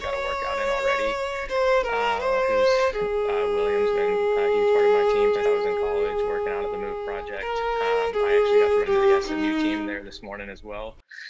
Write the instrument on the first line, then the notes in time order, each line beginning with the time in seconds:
violin
0.00 C#5
1.48 C5
1.83 A#4
2.20 C5
2.93 G#4
7.41 A#4
8.13 G#4
8.86 G4
9.26 D#4